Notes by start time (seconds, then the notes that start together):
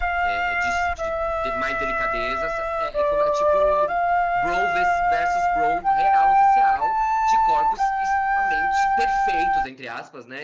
0.00 F5
0.97 E5
2.93 D5
3.87 F5
5.82 G5
6.79 A5
7.77 G5